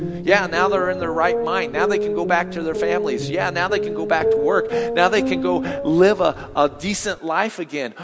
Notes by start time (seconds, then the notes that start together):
0.00 F3
0.25 F#3
0.53 G#3
0.76 C#4
1.01 B3
1.23 A#3
1.73 G#3
2.22 F#3
2.72 G#3
3.18 C#3
3.67 G#3
4.20 A3
4.69 A#3
5.16 C4
5.66 C#4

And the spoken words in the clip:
Yeah, now they're in their right mind. Now they can go back to their families. Yeah, now they can go back to work. Now they can go live a, a decent life again.